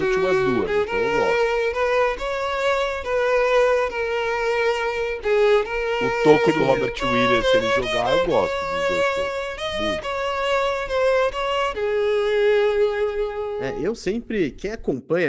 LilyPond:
\new Staff \with { instrumentName = "violin" } { \time 4/4 \tempo 4 = 138 fis'4. gis'8 ais'2 | b'4 cis''2 b'4~ | b'4 ais'2. | gis'4 ais'2. |
cis''4 c''8 cis''8 dis''8 c''8 cis''4~ | cis''2 dis''4 cis''4~ | cis''4 c''4 cis''4 gis'4~ | gis'1 | }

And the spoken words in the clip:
últimas duas, então eu gosto. O toco do Robert Williams, se ele jogar, eu gosto dos dois tocos. Muito. É, eu sempre, quem acompanha